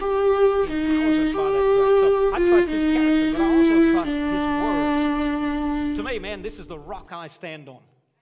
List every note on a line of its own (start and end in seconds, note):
0.00 0.67 G4
0.67 1.33 D#4
1.33 2.34 G4
2.36 2.67 F4
2.67 3.34 D#4
3.36 4.03 E4
4.03 6.06 D4